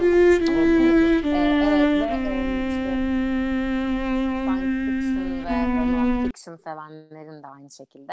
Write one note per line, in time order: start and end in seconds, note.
0.00 0.40 F4
0.40 1.23 E4
1.23 2.07 D4
2.09 5.47 C4
5.47 6.31 B3